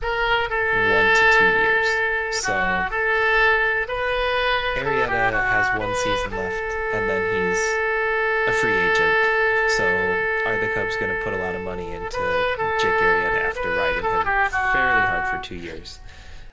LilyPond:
\new Staff \with { instrumentName = "oboe" } { \time 4/4 \tempo 4 = 124 ais'4 a'2.~ | a'4 fis'4 a'2 | b'2 a'8 g'8 fis'4 | b'4 a'2.~ |
a'1~ | a'1~ | a'4 b'4 a'2 | b'4 a'8 g'8 fis'2 | }